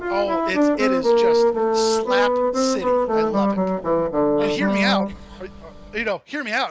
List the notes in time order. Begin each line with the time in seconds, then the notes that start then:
0.00 F4
0.27 E4
0.54 D4
0.78 C4
1.02 A#3
1.53 A3
2.04 B3
2.52 C4
2.81 B3
3.07 A3
3.32 G3
3.55 F#3
3.83 E3
4.11 D3
4.59 G3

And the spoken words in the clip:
Oh, it's it is just slap city. I love it. Well, and hear me out. Are, are- you know, hear me out.